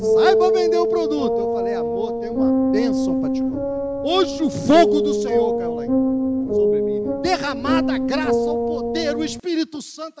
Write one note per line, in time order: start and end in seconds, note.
0.00 1.17 A3
1.17 2.35 A#3
2.35 3.52 C4
3.52 4.70 C#4
4.71 5.28 G#3
5.28 5.87 A#3
5.87 6.46 C4
6.48 7.04 G#3
7.04 7.63 C#4
7.66 8.24 C4
8.24 9.40 A#3